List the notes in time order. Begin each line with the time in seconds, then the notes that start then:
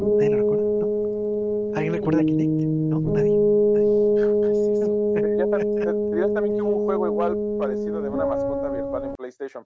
0.00 G#3
2.03 D#3
3.06 G#3
8.13 C#4